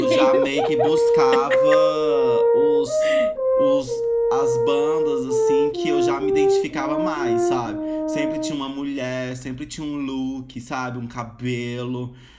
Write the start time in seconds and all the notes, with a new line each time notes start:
0.00 C5
0.52 A#4
1.47 C5
1.92 A#4
2.87 D#5
3.35 C5
3.87 A#4
5.27 A4
5.73 F4
6.18 G4
6.71 D#4
7.15 F4
7.65 D#4